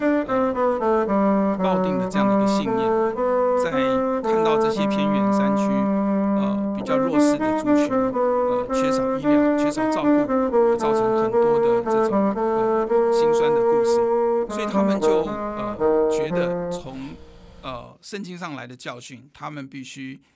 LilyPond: \new Staff \with { instrumentName = "bassoon" } { \time 4/4 \tempo 4 = 114 d'8 c'8 b8 a8 g4 fis4 | g4 a4 b4 c'4 | a4 g2.~ | g4 c'8 d'8 dis'8 d'8 c'8 b8~ |
b8 c'4 d'4 dis'8 d'8 c'8 | ais8 a4 ais4 a8 g8 a8~ | a8 ais2. gis8 | g8 dis8 gis4 dis4 f4 | }